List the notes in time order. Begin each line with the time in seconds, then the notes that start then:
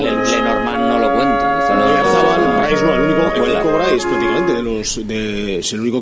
0.00 C4 G#4 D#5 G#5
0.70 C#4 C#5 F5
1.68 C4
2.01 A#3 F#4 F#5
2.32 G#3 G#4 F5
2.67 F#3 A#4 D#5
3.31 G#3 G#4
3.66 C5
3.81 F#4
3.96 C#3 F4 G#4 C#5